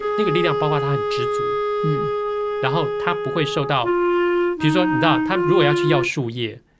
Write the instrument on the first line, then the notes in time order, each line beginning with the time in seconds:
clarinet
0.00 G#4
3.83 F4
4.56 D#4
5.31 F4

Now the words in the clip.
那个力量包括他很知足，嗯。然后他不会受到，比如说你知道，他如果要去要树叶，